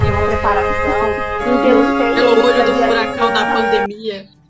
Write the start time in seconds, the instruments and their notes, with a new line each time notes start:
0.00 double bass G#3, trombone G#4, violin C5, flute D#5
1.38 double bass C#4, violin C#5, flute F5
2.49 double bass C4
3.17 double bass A#3, trombone A#4, flute G5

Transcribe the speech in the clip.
pela preparação, Uhum. pelos perrengues Pelo olho do dia- furacão da Não. pandemia.